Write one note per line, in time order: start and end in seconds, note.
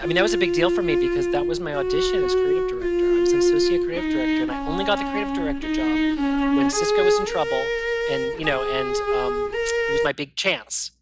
0.03 1.71 F4
1.73 2.81 F#4
2.81 3.93 F4
3.96 4.48 D#4
4.48 5.60 C#4
5.62 6.17 D#4
6.17 6.72 C#4
6.72 7.26 G#4
7.26 8.38 A#4
8.43 9.53 G#4
9.53 10.07 A#4